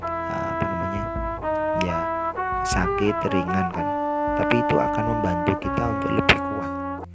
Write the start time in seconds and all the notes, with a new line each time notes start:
0.01 E4
1.42 D#4
1.87 E4
2.36 F#4
2.83 G4
3.06 E4
3.26 C#4
3.47 F#4
3.76 D4
5.61 C#4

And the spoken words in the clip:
Apa namanya? Ya sakit ringan kan. Tapi itu akan membantu kita untuk lebih kuat.